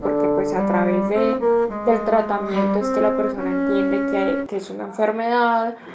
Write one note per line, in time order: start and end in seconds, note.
0.00 0.55 D3
0.55 1.11 G3
1.13 1.40 C4
1.40 1.68 A#3
1.68 2.53 G#3
2.53 2.79 G3
2.79 3.35 C4
3.36 4.46 C#4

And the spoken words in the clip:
porque pues a través de del tratamiento es que la persona entiende que, es una enfermedad,